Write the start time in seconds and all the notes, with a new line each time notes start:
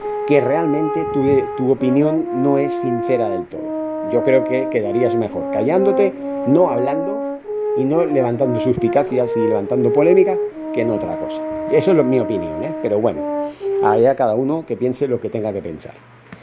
0.00 G#4
1.77 C#4
1.98 D#4
2.16 F4
3.52 D#4
4.82 F4
5.27 C#4
5.68 C4
6.11 C#4
7.44 G#4
7.91 F#4
8.09 F4
8.31 D#4
8.76 F4
8.98 F#4
9.09 G#4
9.20 A#4
9.63 G#4
10.51 D#4
13.12 D4
13.60 G4